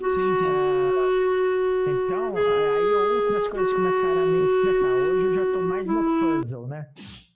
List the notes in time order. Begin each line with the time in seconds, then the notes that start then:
0.00 F#4
2.33 G#4
3.55 F#4
5.84 E4